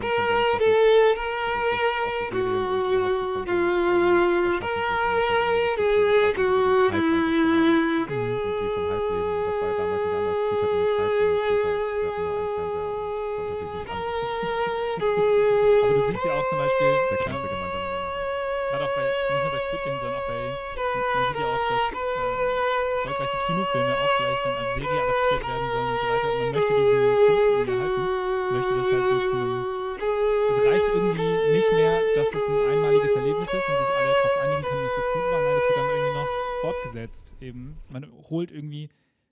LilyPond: \new Staff \with { instrumentName = "violin" } { \time 4/4 \tempo 4 = 52 ais'8 a'8 ais'4 fis'4 f'4 | ais'4 gis'8 fis'8 e'4 gis'4~ | gis'1 | ais'4 gis'4 c''4 cis''4~ |
cis''2 b'8 ais'8 b'4 | cis''4. b'8 ais'4 gis'4 | fis'2 gis'4 a'4 | gis'4 cis''4 b'2 | }